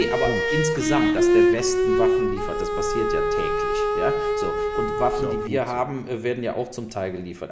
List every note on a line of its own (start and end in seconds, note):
0.00 0.78 A#4
0.79 1.16 D#4
1.16 1.55 F4
1.59 2.36 F#4
2.36 5.47 G#4